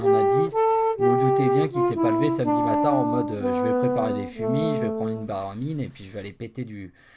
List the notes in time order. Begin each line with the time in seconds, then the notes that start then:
0.00 G4
0.51 A4
0.96 G4
1.70 F4
1.92 E4
2.40 D4
3.36 B3
4.32 A3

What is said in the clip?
en a 10, vous vous doutez bien qu'il s'est pas levé samedi matin en mode euh, je vais préparer des fumis, je vais prendre une baramine et puis je vais aller péter du